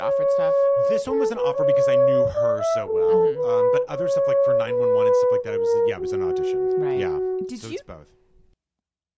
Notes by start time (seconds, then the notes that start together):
0.00 C#5
1.07 A4
1.35 B4
1.53 C#5
2.33 D5
2.59 E5
2.86 A4
3.35 B4
3.90 C#5
4.66 B4
5.44 A#4
5.97 F#4